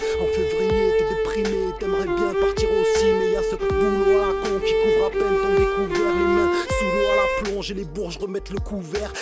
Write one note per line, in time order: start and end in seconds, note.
0.00 1.79 A4
1.81 2.07 G4
2.07 2.32 F4
2.32 2.55 G4
2.55 3.58 A4
3.58 4.60 G4
4.60 5.12 A4
5.13 5.90 G4
5.90 6.65 F4
6.65 7.42 C5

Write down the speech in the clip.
en février t'es déprimé t'aimerais bien partir aussi mais y a ce boulot à la con qui couvre à peine ton découvert. Les mains sous l'eau à la plonge et les bourges remettent le couvert.